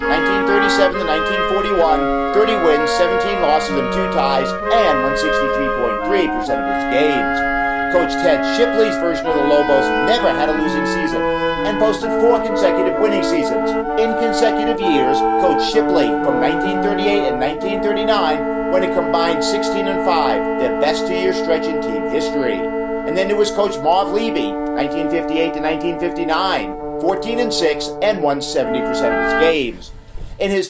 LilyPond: <<
  \new Staff \with { instrumentName = "flute" } { \time 4/4 \tempo 4 = 65 cis''4 dis''4 f''2 | dis''2~ dis''8 f''16 fis''16 f''4~ | f''4 e''4 fis''4 gis''4~ | gis''4 e''2 fis''4 |
g''4 fis''2 e''4~ | e''1~ | e''2 fis''2~ | fis''2. e''4 | }
  \new Staff \with { instrumentName = "oboe" } { \time 4/4 gis'8 g'8 c''4 cis''2~ | cis''4 c''2 gis'4~ | gis'2 b'4. a'8 | b'4 a'2.~ |
a'1~ | a'1~ | a'1~ | a'2.~ a'8 g'8 | }
  \new Staff \with { instrumentName = "clarinet" } { \time 4/4 cis'4 gis'2 ais'4~ | ais'4 gis'4. dis'8 cis'4~ | cis'2 dis'4 e'4~ | e'8 d'8 cis'8 d'8 e'8 cis'8 d'4 |
e'4 d'2 cis'4~ | cis'1~ | cis'2 d'2~ | d'2. cis'4 | }
  \new Staff \with { instrumentName = "bassoon" } { \time 4/4 ais4 gis4 cis'8 c'8 ais8 gis8 | fis4 gis2 cis4~ | cis4 cis'4 b8 a8 gis8 fis8 | e4 a8 b8 cis'8 a8 d'4 |
a4 d8 e8 fis8 d8 a4~ | a1~ | a2 d'2~ | d'4 d2 a4 | }
>>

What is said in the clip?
1937 to 1941, 30 wins, 17 losses, and 2 ties, and won 63.3% of his games. Coach Ted Shipley's version of the Lobos never had a losing season and posted four consecutive winning seasons. In consecutive years, Coach Shipley from 1938 and 1939 went a combined 16 and 5, their best two-year stretch in team history. And then there was Coach Marv Levy, 1958 to 1959, 14 and 6, and won 70% of his games. In his